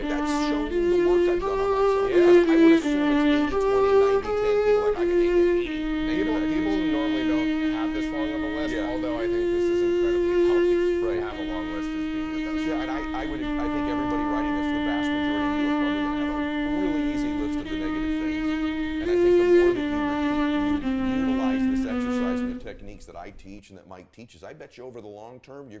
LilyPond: \new Staff \with { instrumentName = "viola" } { \time 4/4 \tempo 4 = 85 d'4 f'4 g'4 f'8 e'8 | d'4 g'4 gis'4 f'4 | dis'1~ | dis'4 f'2. |
dis'2. d'4~ | d'1~ | d'4 dis'2 f'4 | d'4. c'4. b4 | }